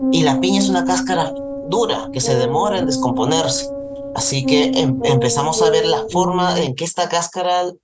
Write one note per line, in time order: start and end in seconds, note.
0.00 1.11 C4
1.11 2.22 C#4
2.23 2.78 A#3
2.79 3.34 C4
3.34 4.43 C#4
4.43 4.99 C4
5.00 5.55 A#3
5.55 6.11 A3
6.12 6.67 F3